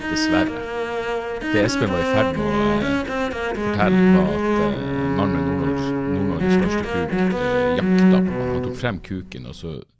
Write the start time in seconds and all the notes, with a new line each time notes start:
0.00 D#4
0.47 A#3
1.41 D#4
1.66 C#4
1.87 C4
2.35 G#3
2.81 C#4
3.08 C4
3.31 A#3
3.55 G#3
3.81 F#3
4.26 G#3
4.74 C#3
6.39 F#3
6.63 G#3
6.84 A#3
7.11 F#3
7.31 B3
7.81 F#3
8.28 B2